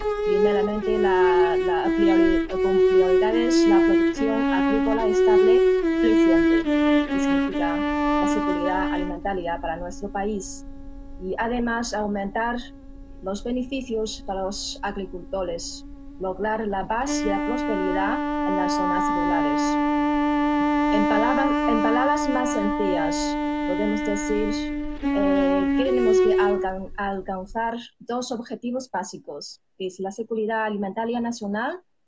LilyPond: \new Staff \with { instrumentName = "viola" } { \time 4/4 \tempo 4 = 72 gis'4 fis'4~ fis'16 e'8. fis'4 | e'4 cis'4 fis'4 e'4 | d'8 cis'8 d'2 cis'4~ | cis'1~ |
cis'1~ | cis'8 d'2.~ d'8~ | d'1~ | d'2 cis'4 fis'4 | }